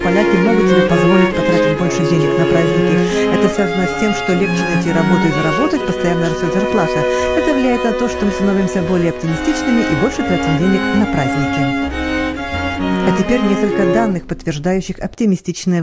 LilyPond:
<<
  \new Staff \with { instrumentName = "violin" } { \time 4/4 \tempo 4 = 136 ais'4. c''8 cis''4 c''4 | cis''2. dis''4 | f''2 gis''4 fis''4~ | fis''4 dis''2.~ |
dis''1~ | dis''4 fis''2 f''4 | fis''4 f''2 fis''4 | f''4 dis''2 cis''4 | }
  \new Staff \with { instrumentName = "violin" } { \time 4/4 f'4 fis'4 gis'8 ais'8 gis'4~ | gis'1~ | gis'2. ais'4 | cis''4 b'2.~ |
b'1~ | b'4 gis'2.~ | gis'1~ | gis'4 ais'4 gis'2 | }
  \new Staff \with { instrumentName = "viola" } { \time 4/4 cis'4. dis'8 f'4 dis'4 | f'2. c'4 | cis'1 | fis'1~ |
fis'1~ | fis'4 dis'2 cis'4 | c'4 cis'2 dis'4 | cis'4. c'16 ais16 c'4 f'4 | }
  \new Staff \with { instrumentName = "cello" } { \time 4/4 ais8 gis8 fis4 f8 fis8 gis4 | cis2 f4 gis4 | cis'2 f4 fis4 | ais4 b2.~ |
b1~ | b4 c'2 ais4 | gis4 cis'2 c'4 | cis'4 fis4 gis4 cis4 | }
>>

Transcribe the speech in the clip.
поляки могут себе позволить потратить больше денег на праздники. Это связано с тем, что легче найти работу и заработать, постоянно растет зарплата. Это влияет на то, что мы становимся более оптимистичными и больше тратим денег на праздники. А теперь несколько данных, подтверждающих оптимистичное